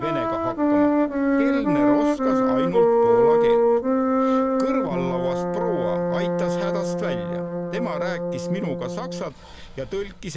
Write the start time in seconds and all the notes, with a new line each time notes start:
0.00 E4
0.56 D4
1.09 C#4
1.63 D4
2.17 C4
2.72 A#3
3.81 C4
4.88 F3